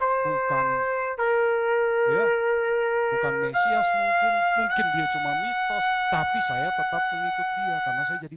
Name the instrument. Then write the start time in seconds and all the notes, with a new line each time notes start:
trumpet
0.00 C5
1.18 A#4
3.52 F5
4.70 F#5